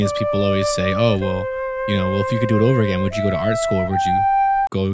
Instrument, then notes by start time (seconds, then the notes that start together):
flute
0.00 D5
1.20 C5
3.11 E5
3.90 G5